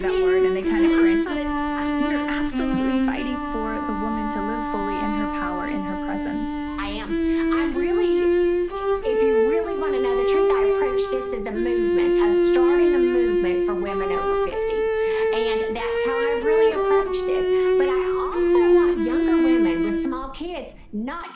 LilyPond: \new Staff \with { instrumentName = "viola" } { \time 4/4 \tempo 4 = 95 fis'4 e'4 d'2 | c'4 d'2.~ | d'2.~ d'16 e'8.~ | e'16 f'4. g'8 a'4 g'8.~ |
g'2~ g'16 f'4.~ f'16~ | f'2 g'4 a'4~ | a'4 ais'4 a'8 g'8 fis'4~ | fis'4 f'4 e'2 | }